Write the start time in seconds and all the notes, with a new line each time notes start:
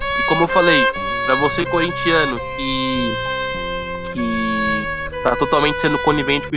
0.00 C#5
0.47 C5
0.92 C#5
1.64 C5
1.87 C#5
2.35 C5
4.16 C#5
5.12 B4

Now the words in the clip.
E como eu falei, para você corintiano que que tá totalmente sendo conivente com